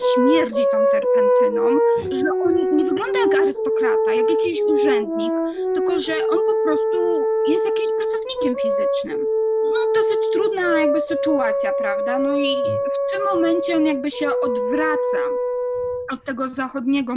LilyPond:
\new Staff \with { instrumentName = "horn" } { \time 4/4 \tempo 4 = 119 b'4 cis''4 b'4 ais'4 | fis'2 g'4 a'4~ | a'4 gis'4 e'4 fis'4 | a'1~ |
a'8 b'8 cis''4 a'2~ | a'4 d''4 cis''2~ | cis''1 | b'1 | }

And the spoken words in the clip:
śmierdzi tą terpentyną, że on nie wygląda jak arystokrata, jak jakiś urzędnik, tylko że on po prostu jest jakimś pracownikiem fizycznym no, dosyć trudna jakby sytuacja, prawda? No i w tym momencie on jakby się odwraca od tego zachodniego